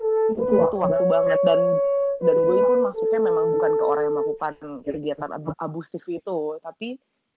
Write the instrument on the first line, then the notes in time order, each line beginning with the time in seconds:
horn
0.00 A4
0.38 B4
0.75 C#5
2.20 B4
2.94 A4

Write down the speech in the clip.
itu butuh waktu banget dan dan gue pun masuknya memang bukan ke orang yang melakukan kegiatan ab- abusif itu tapi